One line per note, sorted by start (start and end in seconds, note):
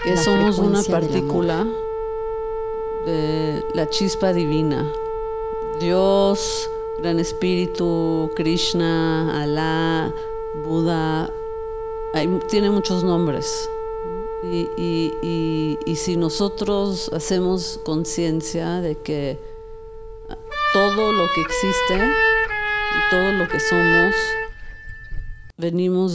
0.00 0.50 A#4
0.50 20.50 A4
20.50 20.98 D5
20.98 21.48 C#5
21.49 21.97 B4
21.97 22.47 A4
22.49 23.49 G#4
23.50 24.50 A4